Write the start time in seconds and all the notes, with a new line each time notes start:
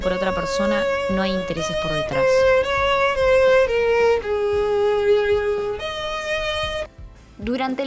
0.01 C#5
1.56 D#5
2.11 C5
2.63 C#5
3.15 C5
3.67 A#4
4.22 G#4
5.79 D#5